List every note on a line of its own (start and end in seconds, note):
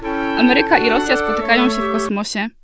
0.00 0.71 C#4
0.00 0.70 E4
0.00 1.06 A4
0.00 0.69 G5
0.69 1.42 D4
0.69 1.05 F#4
0.69 1.39 F#5
1.06 1.75 A4
1.06 1.41 D5
1.39 2.09 A3
1.39 2.09 C#5
1.39 2.08 E5
1.78 2.09 G4